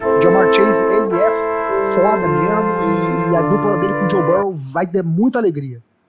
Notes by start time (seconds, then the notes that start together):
0.00 A3 C4 E4 A4
1.10 E4 A4 C5
1.67 G3
2.22 F3 F4
2.79 E3
3.33 D3 D5
3.88 B4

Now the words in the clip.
O Jamar Chase, ele é foda mesmo e, e a dupla dele com o Joe Burrow vai ter muita alegria.